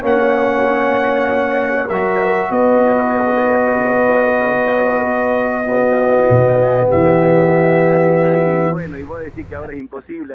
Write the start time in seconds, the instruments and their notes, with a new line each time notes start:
0.00 tuba A#3, trombone C#4, horn C#5, trumpet F#5
1.86 tuba F#3, trombone F#4, horn A#4, trumpet E5
2.50 tuba B3, horn B4, trumpet D#5
5.64 trombone B3, horn F#4
6.29 tuba B2
6.87 tuba E3, horn G4, trumpet E5